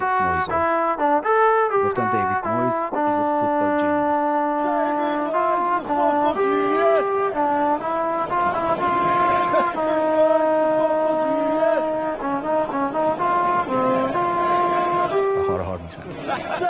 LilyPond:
\new Staff \with { instrumentName = "trombone" } { \time 4/4 \tempo 4 = 123 fis'4 e'4 d'8 a'4 g'8 | fis'4 e'4 d'2~ | d'2. f'4 | d'4 g'2 d'4 |
e'4 f'8 e'8 f'2 | dis'1~ | dis'4 cis'8 dis'8 cis'8 dis'8 f'4 | c'4 f'2 g'4 | }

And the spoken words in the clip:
مویزو. می‌گفتن دیوید مویز is a football genius. David Moyes is a football genius. David Moyes is a football genius. و هار هار میخند